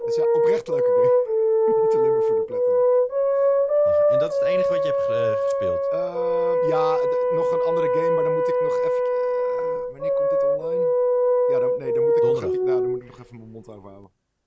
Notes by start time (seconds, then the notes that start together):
0.00 A#4
0.67 B4
1.25 A4
2.49 B4
3.09 C#5
3.68 D5
4.29 C#5
6.13 B4
9.98 C#5
10.60 B4
11.83 A#4
12.41 F#4